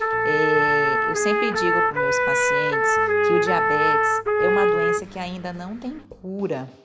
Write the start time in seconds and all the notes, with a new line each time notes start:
0.00 A4
1.14 G#4
1.54 A4
1.95 B4
2.71 A4
3.08 G#4
3.46 A4
4.26 G#4